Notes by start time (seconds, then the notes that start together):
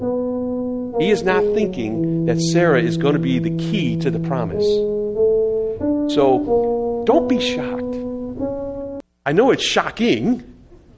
0.00 B3
0.92 A#3
1.28 G#3
1.60 F#3
1.91 E3
4.52 G#3
5.14 A3
5.79 D4
6.46 A#3
7.07 B3
8.39 C#4